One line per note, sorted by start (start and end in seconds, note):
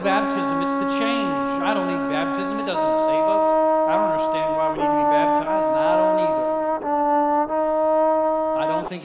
0.00 2.72 C#4
2.72 4.77 D#4
4.79 5.44 D4
5.44 6.81 D#4
6.81 7.48 D4
7.48 8.84 D#4